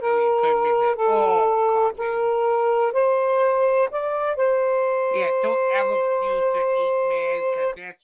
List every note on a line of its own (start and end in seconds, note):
0.00 0.95 A#4
0.95 1.91 A4
1.97 2.92 A#4
2.92 3.89 C5
3.90 4.36 D5
4.36 7.75 C5